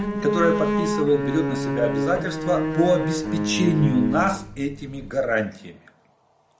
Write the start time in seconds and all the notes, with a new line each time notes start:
0.00 G#3
1.07 C#3
2.19 D#3
3.24 G#2